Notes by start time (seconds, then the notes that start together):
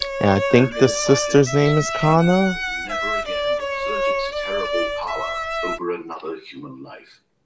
0.00 C#5
0.71 D5
1.46 E5
2.18 F#5
2.88 E5
3.25 D5
3.59 C#5
4.31 D5
5.07 E5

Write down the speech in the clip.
And I think the sister's name is Kana. Never again exert its terrible power over another human life.